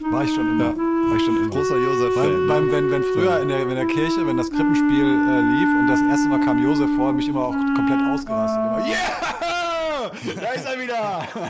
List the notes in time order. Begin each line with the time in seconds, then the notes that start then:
0.00 D#4
0.75 E4
1.51 F#4
3.76 E4
4.50 D4
7.47 C#4
8.25 A3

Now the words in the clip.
War ich schon immer. Ja. War ich schon immer. Großer Josef-Fan, Beim, ne? beim, wenn, wenn früher in der, in der Kirche, wenn das Krippenspiel äh, lief und das erste Mal kam Josef vor, mich immer auch komplett ausgerastet. Immer, yeah! Da ist er wieder!